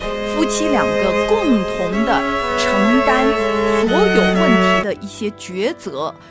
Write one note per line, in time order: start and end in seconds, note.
0.00 1.92 G#3
0.00 2.89 G#4
0.00 1.92 C5
0.00 1.92 D#5
1.92 2.40 C#4
1.92 3.86 C#5
1.92 3.86 E5
2.41 2.89 B3
2.89 3.38 A3
2.89 4.82 A4
3.38 3.86 G#3
3.86 4.82 F#3
3.86 4.35 D#5
3.86 4.34 F#5
4.34 4.83 C#5
4.34 4.83 E5